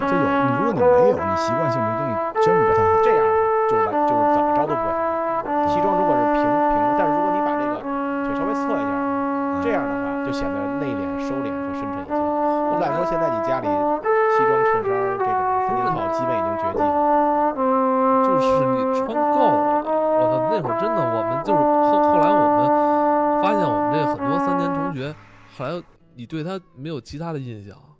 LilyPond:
\new Staff \with { instrumentName = "trombone" } { \time 4/4 \tempo 4 = 77 cis'4 b8 e'4. a'4~ | a'4 d'4 e'4 d'4~ | d'2 cis'2~ | cis'2.~ cis'8 d'8~ |
d'8 e'4 d'8 a'4 g'8 fis'8~ | fis'8 e'4 d'4 c'4.~ | c'8 d'4 dis'4 e'4 d'8~ | d'2. cis'4 | }